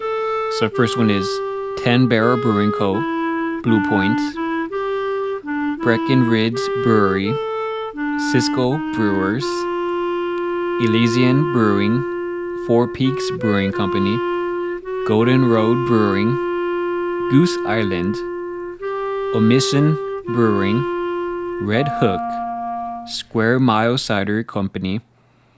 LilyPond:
\new Staff \with { instrumentName = "clarinet" } { \time 4/4 \tempo 4 = 83 a'4 g'2 gis'4 | e'4 d'4 e'8 g'4 d'8 | e'4 g'4 a'4 d'4 | dis'4 f'2.~ |
f'2 fis'8 b'8 f'4~ | f'8 fis'8 f'2.~ | f'2 g'2 | f'2 ais2 | }